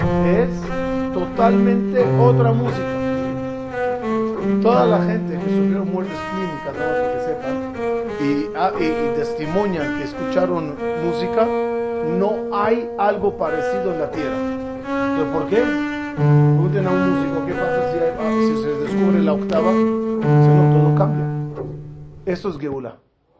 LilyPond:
\new Staff \with { instrumentName = "double bass" } { \time 4/4 \tempo 4 = 89 f4 c'4 g4 c4 | c'4. b8 a8 g8 f4 | g4 dis'4 b4 c'8 ais8 | gis4 ais4 dis'8 d'8 c'4 |
ais1 | b4 c'4 cis'4 d'4 | d4 cis'4 b4 a4 | g4 a4 d2 | }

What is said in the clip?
es totalmente otra música. Toda la gente que sufrió muertes clínicas, nada más para que sepan, y, ah, y- y testimonian que escucharon música, no hay algo parecido en la tierra. Entonces, ¿por qué? Pregunten a un músico, ¿qué pasa si, hay- ah, si se descubre la octava? Dice, no, todo cambia. Eso es Geula.